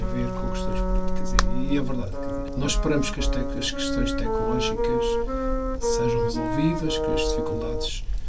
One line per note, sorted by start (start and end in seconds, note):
0.00 2.07 F#3
2.11 2.62 C#3
2.62 3.14 G#3
3.16 3.68 C#3
3.71 4.23 C#4
4.23 4.75 A3
4.75 5.25 A#3
5.25 5.78 C4
5.81 6.33 A#3
6.33 6.83 D#4
6.83 7.89 D#3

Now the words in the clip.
a ver com questões políticas. E, é verdade. Quer dizer, nós esperamos que as, te as questões tecnológicas sejam resolvidas, que as dificuldades